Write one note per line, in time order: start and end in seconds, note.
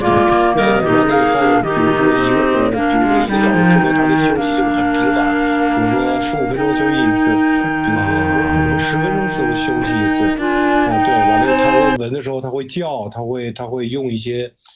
0.00 0.27 G#3
0.00 0.82 A#3
0.00 0.55 F4
0.00 0.55 D5
0.29 0.56 A#3
0.55 0.82 G3
0.55 0.82 A#4
0.55 1.10 D#5
0.82 1.09 D#3
0.82 1.36 D#4
0.82 1.06 G4
1.06 1.62 A#3
1.06 1.61 G#4
1.06 1.62 F5
1.36 1.63 D4
1.62 2.17 D#3
1.62 2.73 D#4
1.62 2.71 G4
1.62 2.71 D#5
2.17 2.72 C4
2.71 3.01 A#3
2.71 3.28 D4
2.71 11.44 A#4
2.71 3.27 F5
3.02 3.28 G#3
3.28 3.54 G3
3.28 4.35 D#4
3.28 4.36 G5
3.54 3.81 F3
3.82 4.36 D#3
4.35 6.54 A#3
4.35 6.53 D4
4.35 6.54 F5
6.55 7.63 D#4
6.55 10.38 D#4
6.55 10.37 G5
7.63 9.81 D#3
9.86 10.37 D#4
10.37 10.91 D4
10.37 10.90 F4
10.37 10.91 G#5
10.90 11.96 D#4
10.90 11.45 D#4
10.90 11.42 G5
11.42 11.96 C4
11.42 11.96 C5
11.42 11.96 G#5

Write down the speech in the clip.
对，完了以后，比如说一个呃，比如说一个小时之后，他的休息就。很频繁，比如说十五分钟休息一次，比如说我可能十分钟休休息一次，啊，对，完了他会闻的时候他会叫，他会他会用一些